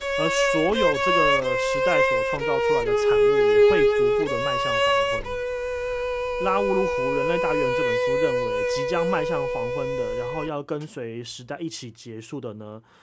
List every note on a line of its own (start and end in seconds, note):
0.00 0.72 C#5
0.73 0.94 C5
0.94 1.41 C#5
1.43 2.38 C5
2.39 2.85 A#4
2.85 4.26 G#4
4.26 5.21 C#5
5.24 10.48 B4